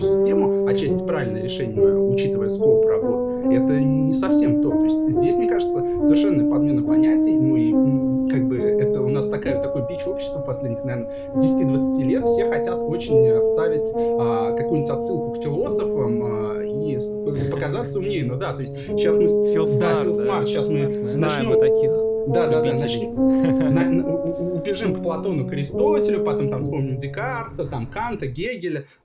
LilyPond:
\new Staff \with { instrumentName = "tuba" } { \time 4/4 \tempo 4 = 70 g4 fis4 g4 a8 b8 | c'4 d'8 dis'8 f'4 d'4 | dis'4 c'4 gis4 cis'4~ | cis'4~ cis'16 c'4 ais4 a8.~ |
a16 ais2 gis4.~ gis16~ | gis16 cis4.~ cis16 gis2~ | gis4 a4 ais4 c'4 | cis'4 fis4 gis4 cis4 | }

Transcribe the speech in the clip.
систему, отчасти правильное решение, учитывая скоп работ, это не совсем то. То есть здесь, мне кажется, совершенно подмена понятий, ну и как бы это у нас такая, такой бич общества последних, наверное, 10-20 лет, все хотят очень э, вставить а, какую-нибудь отсылку к философам а, и показаться умнее. Ну да, то есть сейчас мы... Feel да, smart, сейчас мы Знаем начнем... таких. Да, да, да. Начни... На, на, у, убежим к Платону, к Аристотелю, потом там вспомним Декарта, там Канта, Гегеля,